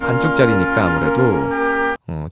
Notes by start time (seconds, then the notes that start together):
0.00 A#2 C#4 F4 A#4
1.01 A#3
1.49 G4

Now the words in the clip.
반쪽짜리니까 아무래도 어,